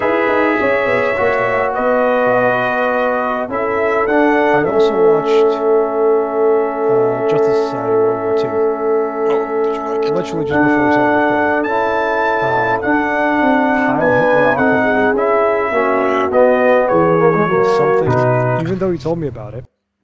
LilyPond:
<<
  \new Staff \with { instrumentName = "trumpet" } { \time 4/4 \tempo 4 = 103 e''2. dis''4~ | dis''2 e''4 fis''4 | e''1~ | e''1~ |
e''2 fis''2 | a''2 fis''2 | gis''4 fis''4 e''2 | dis''4 cis''2 b'4 | }
  \new Staff \with { instrumentName = "horn" } { \time 4/4 b'4 cis''2 b'4~ | b'2 a'2~ | a'1~ | a'1~ |
a'1~ | a'1 | b'4 a'8 gis'4. fis'4~ | fis'4 gis'4 fis'2 | }
  \new Staff \with { instrumentName = "trombone" } { \time 4/4 gis'2 fis'2~ | fis'2 e'4 d'4 | cis'1~ | cis'1~ |
cis'2 d'2 | e'2 d'2~ | d'4 dis'4 e'4 cis'4 | b4. ais16 gis16 ais4 dis'4 | }
  \new Staff \with { instrumentName = "tuba" } { \time 4/4 e'8 dis'8 cis'8 b8 ais4 b4~ | b2 cis'4 d'4 | a1~ | a1~ |
a2 d'2 | cis'2 d'4 c'4 | b4 c'4 cis'4 ais4 | b4 e4 fis4 b,4 | }
>>